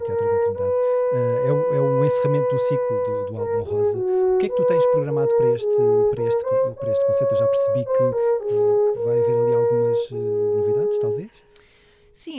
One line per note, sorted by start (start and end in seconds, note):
0.00 0.55 A#4
0.55 3.35 B4
3.37 3.65 A#4
3.66 3.93 G#4
3.93 4.48 F#4
4.48 5.04 B4
5.07 5.58 A#4
5.58 6.15 G#4
6.17 6.43 A#4
6.43 6.71 C5
6.76 7.86 C#5
7.86 8.12 C5
8.12 8.40 A#4
8.40 8.95 G#4
8.95 10.07 A#4
10.11 11.23 G#4